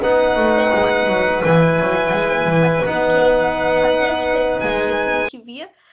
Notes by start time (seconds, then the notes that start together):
0.00 B3 D#4 B4 F#5
0.36 A3
0.73 G#3
1.06 F#3
1.43 E3 E4 G#5
1.79 F#3
2.12 G#3
2.46 E3
2.85 B3 D#4 F#5
4.60 G#3 G#5